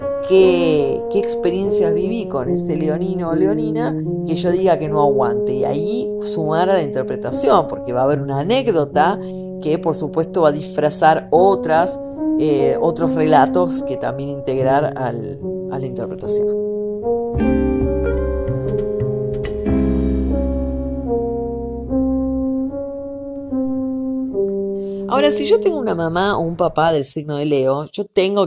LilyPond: \new Staff \with { instrumentName = "tuba" } { \time 4/4 \tempo 4 = 74 cis'8 c'8 ais4 gis8 fis8 f4 | dis4 f8 fis8 gis2~ | gis4 cis'4 cis4 fis4~ | fis2 b8 cis'8 dis'8 ais8 |
c'4 cis'4 cis4 fis4 | gis4 ais8 c'8 cis'4 gis4~ | gis4 cis'4 ais4 c'4 | cis'4 c'4 g4 gis4 | }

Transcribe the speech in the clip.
qué, qué experiencias viví con ese leonino o leonina que yo diga que no aguante. Y ahí sumar a la interpretación, porque va a haber una anécdota que por supuesto va a disfrazar otras, eh, otros relatos que también integrar al, a la interpretación. Ahora, si yo tengo una mamá o un papá del signo de Leo, yo tengo